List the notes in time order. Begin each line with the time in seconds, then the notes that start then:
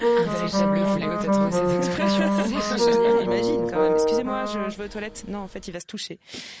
0.00 A#3
0.24 G#3
0.51 G3
1.00 G#3
1.25 G3
1.50 F3
1.98 G3
2.53 G#3
2.77 A#3
3.23 A#2
3.73 D#3
4.24 G#3